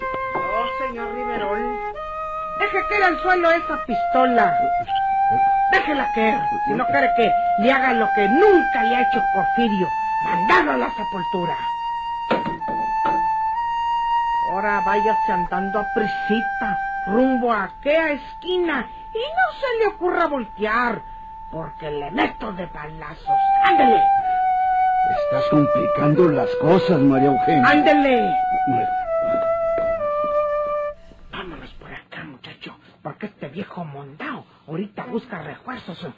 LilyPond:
\new Staff \with { instrumentName = "flute" } { \time 4/4 \tempo 4 = 62 c''4 gis'4 dis''2 | f''4 g''4 gis''4 f''4 | g''2 a''4 ais''4~ | ais''4 a''4 ais''4 a''4 |
g''2 a''2~ | a''1 | g''4 fis''4 d''4 b'4 | fis''8. g''16 fis''4 e''4 d''4 | }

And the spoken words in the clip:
No, señor Riverol. Deje caer al suelo esa pistola. Déjela caer. Si no quiere que le haga lo que nunca le ha hecho Porfirio. Mandarlo a la sepultura. Ahora váyase andando a prisita, rumbo a aquella esquina, y no se le ocurra voltear, porque le meto de balazos. ¡Ándele! Estás complicando las cosas, María Eugenia. ¡Ándele! Vámonos por acá, muchacho, porque este viejo mondao ahorita busca refuerzos